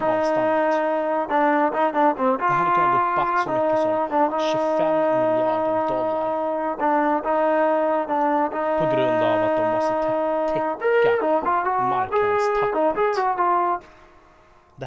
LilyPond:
\new Staff \with { instrumentName = "trombone" } { \time 4/4 \tempo 4 = 139 dis'2. d'4 | dis'8 d'8 c'8 f'2~ f'8 | dis'4. d'8 dis'2~ | dis'2.~ dis'8. d'16~ |
d'8. dis'2 d'4 dis'16~ | dis'1~ | dis'4 ais'4 dis'8 f'8 fis'4 | gis'4. dis'8 gis'8 fis'8 f'4 | }